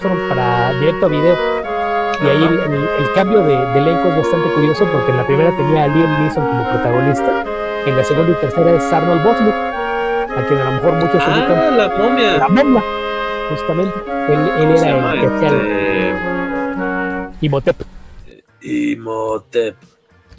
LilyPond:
<<
  \new Staff \with { instrumentName = "flute" } { \time 4/4 \tempo 4 = 111 cis''2 dis''4 f''4 | dis''2 f''4.~ f''16 cis''16~ | cis''8. gis''4 ais''4 gis''4 fis''16~ | fis''8. f''4 dis''2 f''16~ |
f''2 g''4 gis''4 | f''4 fis''4 f''4 dis''4~ | dis''2 f''2 | dis''8 cis''8 b'4 cis''8 b'8 ais'4 | }
  \new Staff \with { instrumentName = "oboe" } { \time 4/4 ais'2 b'4 cis''4~ | cis''4 c''4 cis''2~ | cis''2~ cis''8. c''4 ais'16~ | ais'8. gis'8 ais'8 c''2 cis''16~ |
cis''2. dis''4 | cis''4 dis''4 cis''4 c''4~ | c''2 cis''4. c''8 | ais'4 gis'2 fis'4 | }
  \new Staff \with { instrumentName = "clarinet" } { \time 4/4 fis'2. gis'4 | ais'4 gis'2~ gis'8. f'16~ | f'8. gis'4 fis'8 f'8 dis'4 cis'16~ | cis'16 dis'8 f'8 g'8 gis'2~ gis'16~ |
gis'2 ais'4 gis'4~ | gis'1~ | gis'2. cis'4 | dis'2 cis'2 | }
  \new Staff \with { instrumentName = "bassoon" } { \time 4/4 fis2 b8 ais8 gis4 | fis4 gis4 cis4 cis'8. ais16~ | ais8. f4 fis4 gis4 ais16~ | ais16 c'8 cis'4 gis2 cis'16~ |
cis'4 c'4 ais4 c'4 | cis'4 c'4 cis'4 gis4~ | gis2 cis'8 c'8 ais8 gis8 | g4 gis8 fis8 f8 cis8 fis4 | }
>>